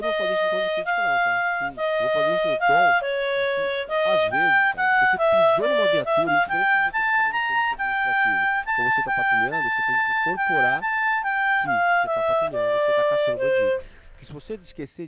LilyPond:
\new Staff \with { instrumentName = "clarinet" } { \time 4/4 \tempo 4 = 139 dis''2 f''2 | dis''2 f''4 cis''4~ | cis''4 dis''4 g''4 fis''4 | e''4 d''4 e''8 f''8 g''4 |
a''4 ais''4 g''2 | a''4 g''4 a''2 | g''4 a''4 g''4 f''4 | e''4 d''2 c''4 | }